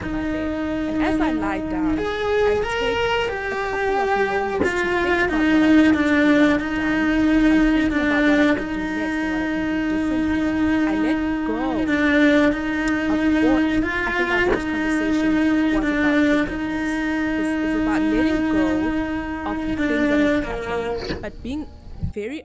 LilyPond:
\new Staff \with { instrumentName = "cello" } { \time 4/4 \tempo 4 = 91 dis'2. gis'4 | ais'4 g'2 f'4 | dis'4 d'4 dis'2 | d'4 dis'2.~ |
dis'2 d'4 dis'4~ | dis'4 f'4 dis'2 | d'4 dis'2.~ | dis'2 d'4 ais4 | }